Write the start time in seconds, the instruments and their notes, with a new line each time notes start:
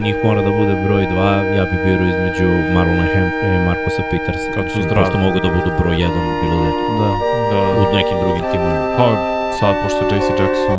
0.00 bassoon D#3, cello D#4, horn A#4, oboe G5
4.79 bassoon D#4, cello G4
5.99 bassoon D4, cello F4, oboe A#5
7.18 bassoon A#3, cello G4, horn D5
8.39 bassoon C4, horn D#5, oboe A5
9.59 bassoon D4, cello F#4, horn D5
10.19 horn C5